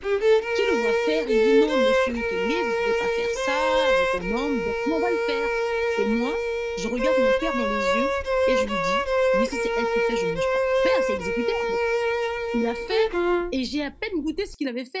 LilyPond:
\new Staff \with { instrumentName = "violin" } { \time 4/4 \tempo 4 = 142 g'8 a'8 ais'2 a'4 | c''4 ais'2. | c''2 ais'2~ | ais'1~ |
ais'8 c''4 cis''2 c''8~ | c''8 cis''4 c''4 ais'4.~ | ais'8 c''2 ais'4.~ | ais'2~ ais'8 a'8 f'4 | }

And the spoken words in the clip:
qui le voient faire. Et il dit, non, monsieur Kenge, vous pouvez pas faire ça. Vous êtes un homme, donc on va le faire. Et moi, je regarde mon père dans les yeux et je lui dis, D'ici, c'est elle qui fait, je mange pas. Père s'est exécuté. En fait. Il a fait et j'ai à peine goûté ce qu'il avait fait.